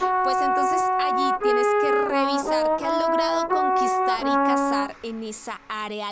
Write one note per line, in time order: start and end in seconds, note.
0.00 1.40 F#4
1.40 2.09 G#4
2.09 2.44 C#4
2.46 2.80 D#4
2.80 3.49 E4
3.49 4.19 F#4
4.20 4.90 C#4